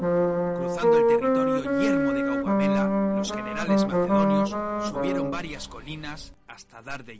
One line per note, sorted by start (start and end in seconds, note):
0.00 0.80 F3
0.80 1.20 A#3
1.20 1.61 C4
1.64 2.45 C#4
2.45 3.27 G3
3.27 3.66 G#3
3.66 3.87 G3
3.91 4.07 F3
4.07 4.48 G3
4.50 4.91 G#3
4.93 5.34 C#3